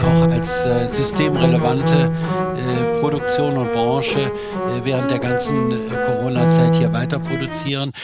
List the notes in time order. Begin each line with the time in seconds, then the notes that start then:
0.00 E3
0.45 B3
0.91 G#3
1.13 F#3
1.37 E3
1.59 D#3
1.80 E3
2.27 F#3
2.72 A#3
3.18 B3
3.62 A#3
4.11 G#3
4.52 F#3
4.97 C#4
5.26 B3
5.45 A3
5.93 B3
6.35 E3
7.26 E4
7.48 D#4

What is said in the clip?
auch als äh, systemrelevante äh, Produktion und Branche während der ganzen Corona-Zeit hier weiter produzieren.